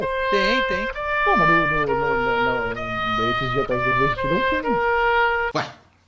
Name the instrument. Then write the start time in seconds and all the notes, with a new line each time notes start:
oboe
0.00 C5
0.94 D5
1.87 A#4
2.75 D#5
3.70 D5
4.16 C5
4.63 A#4